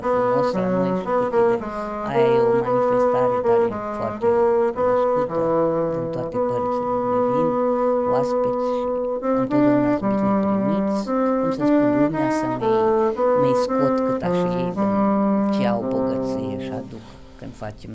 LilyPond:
\new Staff \with { instrumentName = "bassoon" } { \time 4/4 \tempo 4 = 114 b4 fis4 b8 ais8 gis4 | ais4 b4. ais8 gis4 | ais4 b4 e2 | b1~ |
b4. c'8 d'4 g4~ | g4 c'4 d'4 dis'4 | a4 b4 c'4 f4 | g2 c2 | }